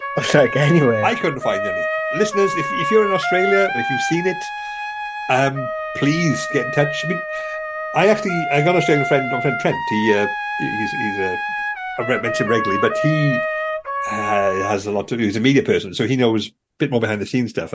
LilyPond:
\new Staff \with { instrumentName = "trumpet" } { \time 4/4 \tempo 4 = 130 cis''2. dis''4~ | dis''4 cis''2 f''4 | g''4 gis''2. | dis''1~ |
dis''2 f''2~ | f''4 ais''4 gis''2~ | gis''4. fis''8 e''8 dis''8 cis''4 | dis''2 cis''2 | }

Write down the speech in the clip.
like anywhere. I couldn't find any. Listeners, if if you're in Australia and if you've seen it, um, please get in touch. I mean, I actually I got an Australian friend, my friend Trent. He uh, he's he's a I mention him regularly, but he uh, has a lot to do. He's a media person, so he knows bit more behind the scenes stuff.